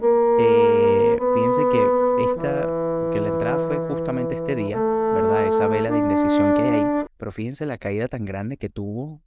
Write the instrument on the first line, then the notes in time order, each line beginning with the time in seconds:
bassoon
0.00 A#3
1.17 B3
2.35 E3
4.72 A3
5.87 D4